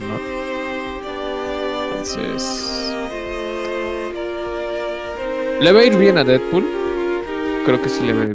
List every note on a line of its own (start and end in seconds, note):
0.00 1.00 C4
0.00 1.05 D#4
0.00 3.09 G4
0.00 1.01 C5
1.02 2.06 B3
1.02 2.08 D4
1.02 2.05 D5
2.06 2.58 C4
2.06 3.10 C4
2.06 4.13 D#5
2.59 3.10 A#3
3.09 4.11 A3
3.09 5.17 F4
3.09 4.12 C5
4.11 5.14 A#3
4.11 5.70 A#4
4.11 5.16 D5
5.16 6.18 C4
5.16 6.22 D#4
5.16 6.19 C5
5.70 6.72 G#4
6.18 7.22 C#4
6.18 7.25 F4
6.18 8.26 A#4
6.72 6.96 G4
6.96 7.22 F4
7.24 8.27 D#4
7.24 7.77 D#4
7.24 8.27 G4
7.77 8.27 C#4